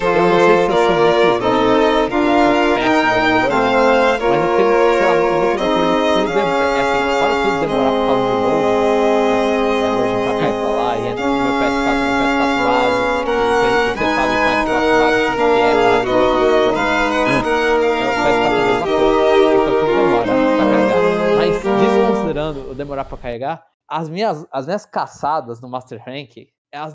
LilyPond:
<<
  \new Staff \with { instrumentName = "violin" } { \time 4/4 \tempo 4 = 86 c''4 d''4 dis''4 f''4 | g''4 f''4 cis''2 | dis''4 f''2 dis''4~ | dis''1 |
f''2. fis''4 | gis''4 fis''4 f''4 dis''4 | f''8 fis''16 gis''16 fis''8 f''4. dis''4 | ais'4 c''2 ais'4 | }
  \new Staff \with { instrumentName = "violin" } { \time 4/4 a'4 ais'4 a'4 ais'4~ | ais'4 c''4 ais'2 | gis'1~ | gis'1~ |
gis'2. ais'4 | b'4 ais'4. gis'8 fis'4 | b'4 ais'4. gis'8 g'4~ | g'8 f'8 dis'4 gis'4 g'4 | }
  \new Staff \with { instrumentName = "saxophone" } { \time 4/4 f'2 dis'4 f'4 | dis'4 c'4 f'2 | dis'4 cis'2 c'4~ | c'1 |
cis'1 | dis'2 d'4 dis'4~ | dis'2 d'4 dis'4~ | dis'8 cis'8 c'8 ais8 gis4 ais4 | }
  \new Staff \with { instrumentName = "bassoon" } { \time 4/4 f4 ais4 c'4 d'4 | dis'4 a4 ais2 | c'4 cis'4 cis4 gis4~ | gis1 |
cis'2 b4 ais4 | gis4 dis4 ais4 b8 ais8 | gis4 ais4 ais,4 dis4~ | dis4 gis8 g8 f4 g4 | }
>>